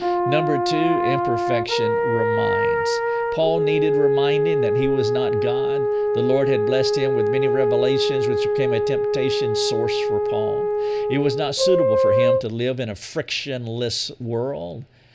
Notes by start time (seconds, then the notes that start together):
0.00 F4
1.68 A#4
3.42 G#4
11.57 C5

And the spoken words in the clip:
Number two, imperfection reminds. Paul needed reminding that he was not God. The Lord had blessed him with many revelations, which became a temptation source for Paul. It was not suitable for him to live in a frictionless world.